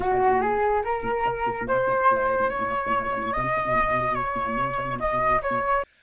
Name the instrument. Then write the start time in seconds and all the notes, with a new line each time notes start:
flute
0.00 F#4
0.41 G#4
0.84 A#4
1.67 C5
2.49 C#5
3.33 D#5
4.14 C#5
4.99 D#5
5.42 C#5